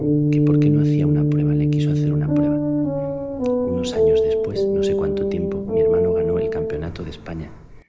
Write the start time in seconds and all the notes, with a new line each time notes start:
0.00 D3
2.27 D4
2.83 C#4
3.39 B3
3.93 A3
4.54 G3
5.68 A3